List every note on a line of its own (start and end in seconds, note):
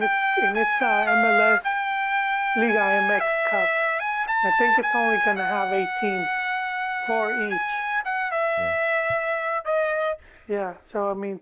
0.00 0.54 G5
0.54 0.80 G#5
0.80 1.06 G5
1.06 1.60 F5
1.64 2.67 G5
2.67 3.20 G#5
3.20 3.99 E5
3.99 4.26 G#5
4.27 4.81 A5
4.82 5.35 G#5
5.36 7.49 F#5
7.49 8.03 G#5
8.05 8.31 F#5
8.31 9.65 E5
9.65 10.18 D#5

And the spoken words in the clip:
it's and it's uh, MLS Liga MX Cup. And I think it's only going to have eight teams, four each. Yeah. Yeah. So I mean,